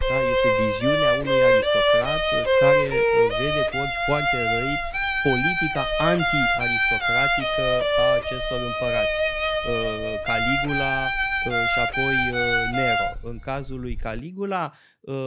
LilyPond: \new Staff \with { instrumentName = "violin" } { \time 4/4 \tempo 4 = 146 c''2 d''4 c''4 | d''4 dis''4 c''4 ais'4 | dis''4 f''2. | g''2 dis''4 f''4 |
g''4 f''4 dis''4 d''4 | dis''1~ | dis''4 f''4 g''2 | f''4 g''4 fis''4 f''4 | }